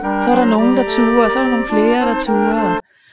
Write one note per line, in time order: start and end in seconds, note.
0.00 0.30 G3
0.00 0.56 D4
0.00 0.30 A#4
0.00 0.40 G5
0.30 0.58 F#3
0.30 0.57 C5
0.40 1.66 A#5
0.56 0.85 G3
0.56 1.68 G4
0.56 1.97 D5
0.85 1.13 A3
1.14 1.39 A#3
1.39 1.67 C4
1.68 1.97 D4
1.68 1.96 F4
1.68 2.24 A5
1.98 2.25 C4
1.98 2.26 D#4
1.98 2.25 C5
2.25 2.53 A#3
2.25 2.80 D4
2.25 2.54 A#4
2.25 2.52 G5
2.52 2.80 A3
2.52 2.80 C5
2.52 2.80 A5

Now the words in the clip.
så var der nogen, der turde, og så var der nogle flere, der turde, og